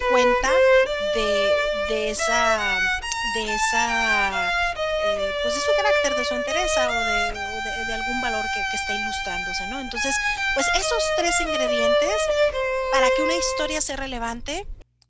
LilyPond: \new Staff \with { instrumentName = "violin" } { \time 4/4 \tempo 4 = 139 b'4 c''4 d''2~ | d''4 e''4 fis''4 ais''4 | a''4 g''4 f''4 dis''4 | d''2. dis''4 |
f''4 g''2.~ | g''2. gis''4 | g''8 f''8 dis''4 f''8 dis''8 d''4 | dis''8 d''8 c''2. | }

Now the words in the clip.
cuenta de, esa, de esa eh, pues de su carácter, de su entereza o de, de, algún valor que, que, esté ilustrándose, ¿no? Entonces, pues esos tres ingredientes, para que una historia sea relevante,